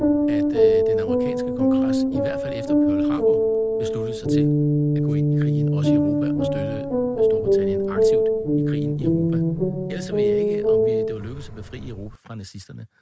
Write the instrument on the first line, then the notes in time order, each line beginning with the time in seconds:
tuba
0.00 D4
0.55 A3
1.07 B3
1.58 C4
2.14 C#4
2.67 D4
3.17 A3
4.24 D3
5.83 D4
6.38 C#4
6.90 B3
7.16 A3
7.45 G3
7.94 A3
8.45 D3
9.02 E3
9.58 F#3
10.10 G#3
10.63 A3